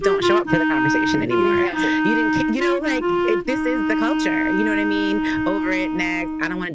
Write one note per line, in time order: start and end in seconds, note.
0.01 0.20 G4
0.20 0.42 F4
0.45 1.27 D#4
1.27 1.70 F4
1.71 2.57 D#4
2.57 2.78 F4
2.79 3.00 D#4
3.00 3.42 F4
3.45 6.65 D#4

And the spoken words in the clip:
don't show up for the conversation anymore. You didn't. ca- You know, like it, this is the culture. You know what I mean? Over it. Next. I don't want